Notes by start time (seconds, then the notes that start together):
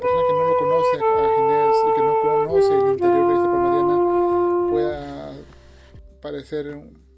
0.00 B4
0.97 A4
2.48 G4
2.96 F4